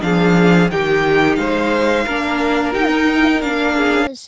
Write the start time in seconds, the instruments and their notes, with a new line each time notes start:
0.00 cello F3, viola D4, violin G#4 F5
0.70 cello D#3, viola D#4, violin G4 G5
1.35 cello G#3, violin C5 F5
2.04 cello A#3, viola D4, violin A#4
2.73 viola D#4, cello D#4, violin G5
3.41 cello A#3, viola D4, violin F5
3.76 violin G#4